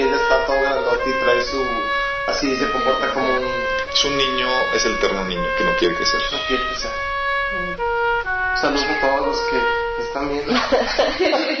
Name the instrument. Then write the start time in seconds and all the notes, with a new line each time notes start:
oboe
0.00 A#4
0.49 G#4
0.75 A#4
0.98 C5
1.45 C#5
2.43 D#5
3.16 C#5
3.40 C5
3.86 C#5
5.34 C5
5.82 C#5
6.31 D#5
6.80 C#5
7.77 A#4
8.24 F#4
8.72 G#4
9.22 A#4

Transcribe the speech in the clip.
ella está todo grandote y trae su... Así se comporta como un niño. Es un niño, es el eterno niño que no quiere crecer. No quiere crecer. Mm. Saludos a todos los que nos están viendo